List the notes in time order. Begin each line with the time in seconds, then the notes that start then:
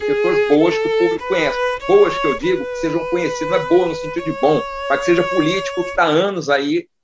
0.00 G#4
0.58 A4
1.19 B4
1.80 C#5
2.42 B4
4.17 C#5